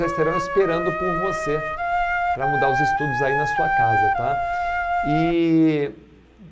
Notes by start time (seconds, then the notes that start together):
0.01 C#5
0.60 D#5
1.77 F5
2.40 G5
2.97 G#5
3.56 G5
4.14 F5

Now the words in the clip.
já estarão esperando por você para mudar os estudos aí na sua casa, tá? E